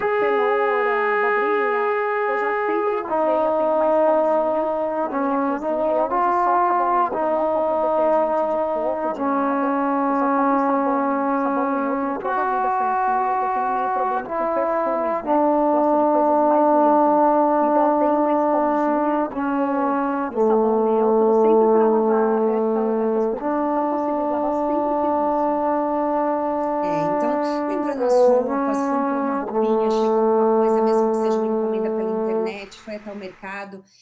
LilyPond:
\new Staff \with { instrumentName = "trombone" } { \time 4/4 \tempo 4 = 59 gis'2. dis'4~ | dis'4 cis'8 dis'8 f'4 dis'4~ | dis'4 cis'2. | fis'2 e'4 d'4~ |
d'2. cis'4 | a2. d'4~ | d'2.~ d'8 b8 | cis'4 a2. | }